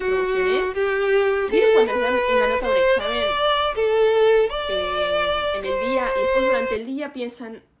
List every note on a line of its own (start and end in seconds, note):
0.00 0.74 F#4
0.74 1.49 G4
1.50 1.86 A4
1.86 2.61 B4
2.62 3.00 C5
3.00 3.75 D5
3.75 4.49 A4
4.49 5.61 D5
5.64 6.76 C5